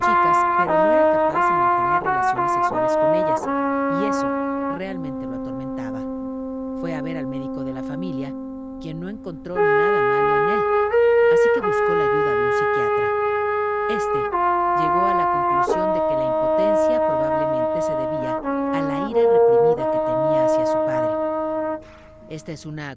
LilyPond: \new Staff \with { instrumentName = "trombone" } { \time 4/4 \tempo 4 = 88 f'4 dis'4 f'4 fis'8 f'8 | dis'4 cis'2 c'4~ | c'1~ | c'2 gis'2 |
ais'4 gis'2.~ | gis'4 f'2 dis'4~ | dis'2. cis'4 | ais4 dis'2. | }